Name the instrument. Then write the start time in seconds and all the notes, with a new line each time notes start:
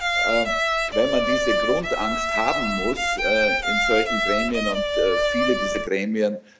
violin
0.00 F5
0.45 E5
0.92 D5
1.83 E5
2.95 F5
3.18 G5
3.62 F5
4.05 E5
4.54 D#5
4.73 D5